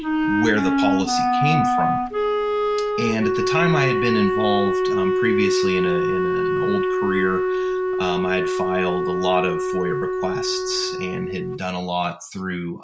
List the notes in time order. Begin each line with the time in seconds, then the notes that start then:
0.00 D#4
0.53 C#4
1.03 B3
2.10 G#4
3.18 F#4